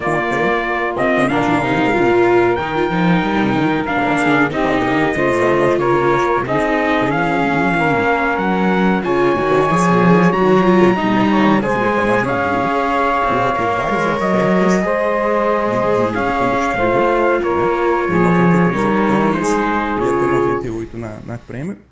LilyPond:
<<
  \new Staff \with { instrumentName = "trumpet" } { \time 4/4 \tempo 4 = 93 d''4. dis''8 f''2 | g''2 f''4 dis''4~ | dis''4 cis''4 dis''4 f''4~ | f''4 fis''4 gis''2 |
ais''2 gis''4 f''4~ | f''2 dis''2~ | dis''4 f''2 cis''4~ | cis''2 c''4 cis''4 | }
  \new Staff \with { instrumentName = "saxophone" } { \time 4/4 f'2 ais'2~ | ais'2~ ais'8 gis'8 g'4 | c''4 ais'4 gis'2 | ais'2 cis''2~ |
cis''4 dis''8 cis''8 c''4 cis''4~ | cis''2. c''4~ | c''4 cis''4 c''4 ais'4 | gis'4 ais'4 gis'2 | }
  \new Staff \with { instrumentName = "viola" } { \time 4/4 ais4. c'8 d'8 dis'8 f'4 | dis'16 f'16 dis'4. d'4 dis'4 | f'2 dis'4 cis'4~ | cis'2 f'8 fis'8 gis'4 |
fis'8 f'8 dis'4 gis'2~ | gis'4 ais'2 gis'4~ | gis'2 f'2~ | f'4 dis'2 f'4 | }
  \new Staff \with { instrumentName = "cello" } { \time 4/4 ais2 ais,8 c8 ais,4 | dis8 f8 g8 dis8 ais4 c'8 ais8 | a4 ais4 c'4 cis'4 | ais4 fis4 cis8 dis8 f4 |
fis4 g4 gis4 cis'4~ | cis'8 c'8 ais8 gis8 fis4 gis4~ | gis4 cis'4 a4 ais4 | f4 g4 gis4 cis4 | }
>>